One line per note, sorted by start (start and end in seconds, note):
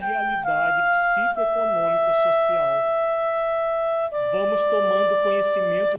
0.00 0.44 G5
0.44 1.34 F5
1.34 4.11 E5
4.11 5.95 D5